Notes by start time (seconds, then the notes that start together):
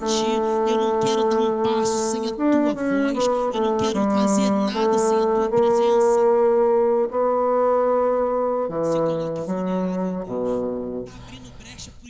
0.00 A3
2.37 D4
2.75 C#4
3.14 B3
3.52 A3
3.93 G3
4.73 A3
5.50 A#3
7.10 B3
8.68 E3
9.46 F#3
10.26 B2